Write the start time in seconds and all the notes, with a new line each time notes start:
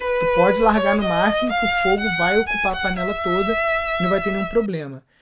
0.00 B4
0.74 C#5
1.01 D#5
1.49 F5
1.97 F#5
2.46 G#5
2.73 F#5
2.96 E5